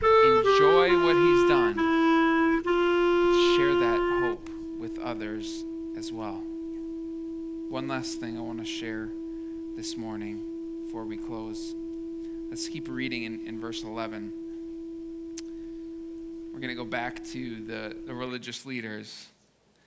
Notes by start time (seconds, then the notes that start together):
0.02 A4
0.43 G4
0.87 F4
1.74 E4
2.64 F4
4.35 E4